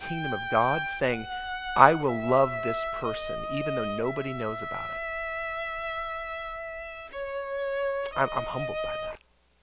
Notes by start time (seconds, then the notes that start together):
0.00 G5
1.03 F#5
2.07 E5
3.03 D#5
4.04 E5
7.12 C#5
8.12 D#5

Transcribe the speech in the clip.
kingdom of God, saying, I will love this person even though nobody knows about it. I'm, I'm humbled by that.